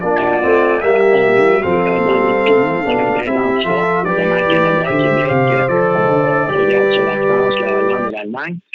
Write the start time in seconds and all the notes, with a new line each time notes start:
0.00 A#3 D4 F4 D5
0.41 A3 C4
0.80 G3 A#3 G4 E5
1.62 F3 C4 A4 F5
2.05 G3
2.45 A3
2.84 B3 D4
3.25 C4 E4 G4 E5
3.63 F3 F4 A4
4.04 G4 B4 D5
4.45 E3
4.85 D3 C5 E5
5.28 C3 F5
5.68 F3 A4 D5
6.08 D3
6.48 G3 G4 B4